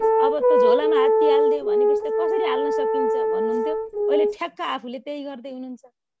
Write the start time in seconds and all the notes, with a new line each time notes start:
0.00 A4
0.40 B4
0.80 A4
1.61 G#4
2.00 A4
3.93 G#4